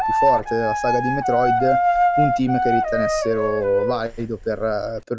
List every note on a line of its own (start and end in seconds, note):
0.00 0.40 A5
0.45 1.21 G#5
1.21 1.60 F#5
1.60 2.40 F5
2.45 2.83 F#5
2.83 3.21 D#5
3.21 3.61 C#5
3.61 4.01 B4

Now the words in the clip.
più forte della saga di Metroid un team che ritenessero valido per, per